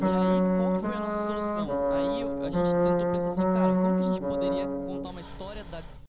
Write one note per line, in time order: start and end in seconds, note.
0.00 0.81 F#3
0.81 1.65 G#3
1.65 2.50 C#3
2.52 3.35 F3
3.35 4.19 F#3
4.19 5.04 C#3